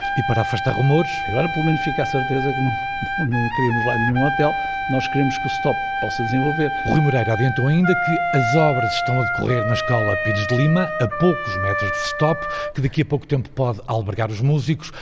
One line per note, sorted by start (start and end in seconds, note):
0.00 3.29 G5
3.30 3.51 G#5
3.51 3.69 A#5
3.69 4.10 G#5
4.14 7.83 G5
7.83 9.47 F5
9.47 11.10 D#5
11.10 12.74 D5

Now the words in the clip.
E para afastar rumores? Agora, pelo menos, fica a certeza que não, não, não queremos lá nenhum hotel, nós queremos que o stop possa desenvolver. O Rui Moreira adiantou ainda que as obras estão a decorrer na escola Pires de Lima, a poucos metros de stop, que daqui a pouco tempo pode albergar os músicos